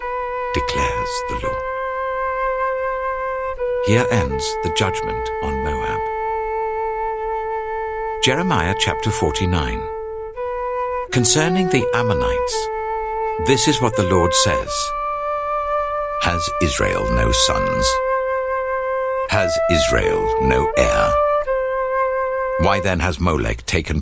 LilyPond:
\new Staff \with { instrumentName = "flute" } { \time 4/4 \tempo 4 = 84 b'2 c''2~ | c''4 b'4 a'2~ | a'1~ | a'2~ a'8 b'4 fis'8~ |
fis'8 b'4 a'2 c''8~ | c''8 d''2. c''8~ | c''2. e''4 | a'4 d''4 c''2 | }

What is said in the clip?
declares the Lord. Here ends the judgment on Moab. Jeremiah chapter 49 Concerning the Ammonites, this is what the Lord says. Has Israel no sons? Has Israel no heir? Why then has Molech taken